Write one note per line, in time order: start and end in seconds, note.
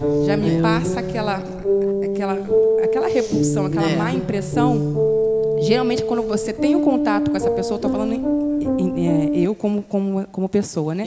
0.00 0.40 D3
0.41 0.82 E3
0.83 1.63 F#3
1.63 2.45 G3
2.48 3.31 A3
3.31 3.70 D3
3.70 4.11 E3
4.11 4.52 F#3
4.53 4.93 D3
4.93 6.58 A3
6.58 7.40 D4
7.40 7.81 A#3
7.83 8.22 C4
8.22 8.63 D4
8.64 9.05 C4
9.05 9.46 D4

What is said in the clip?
já me é. passa aquela, aquela, aquela repulsão, aquela é. má impressão, geralmente quando você tem um contato com essa pessoa, estou falando eu como, como, como pessoa, né?